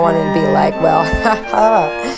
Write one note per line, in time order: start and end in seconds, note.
0.00 0.72 G3
0.00 0.71 G4
0.00 1.44 D#5
0.00 0.71 A#5
0.71 1.43 A3
0.71 1.44 C4
0.71 1.42 A5
1.42 2.15 A#3
1.42 2.16 F4
1.42 2.16 D5
1.42 1.61 G5
1.61 2.15 G#5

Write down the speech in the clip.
wanted to be like, well, I